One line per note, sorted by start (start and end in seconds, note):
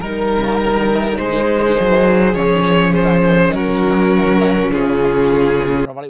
0.00 1.18 G3
0.00 2.34 D#4
0.00 1.18 A#4
0.00 1.17 A#4
1.17 1.78 G#3
1.17 3.53 G#4
1.17 2.34 C5
1.79 2.33 F#3
2.33 3.51 F3
2.33 5.85 C#4
2.33 2.92 C#5
2.94 3.53 C5
3.51 4.69 F#3
3.51 4.71 F#4
3.51 4.71 A#4
4.72 5.85 C#3
4.72 5.85 F4
4.72 5.85 G#4